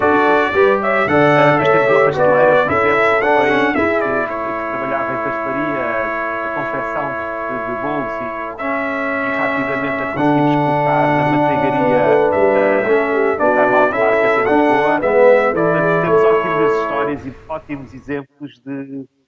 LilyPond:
<<
  \new Staff \with { instrumentName = "trumpet" } { \time 4/4 \tempo 4 = 112 d''4. e''8 fis''4 e''4 | d''4 e''4 fis''4 e''8 d''8 | cis''1~ | cis''1 |
e''2. fis''4~ | fis''2. e''4~ | e''4 d''4 e''4 fis''4 | e''4 d''4 cis''2 | }
  \new Staff \with { instrumentName = "horn" } { \time 4/4 a'4 b'8 cis''8 d''4 cis''4 | b'4 a'2 gis'4 | a'1~ | a'1~ |
a'1~ | a'2 b'2 | a'8 g'8 fis'4 a'2 | b'4 a'8 gis'8 a'2 | }
  \new Staff \with { instrumentName = "trombone" } { \time 4/4 fis'4 g'4 a'4. g'8 | fis'4 e'4 d'8 cis'8 e'4~ | e'1~ | e'1 |
cis'2. d'4~ | d'1 | cis'4 d'4 e'4 d'4 | b4 e'2. | }
  \new Staff \with { instrumentName = "tuba" } { \time 4/4 d'4 g4 d4 a4 | b4 cis'4 d'4 e'4 | a1~ | a1~ |
a2. d4~ | d4 d'8 cis'8 b8 a8 g4 | a4 b4 cis'4 d'4 | gis4 e4 a2 | }
>>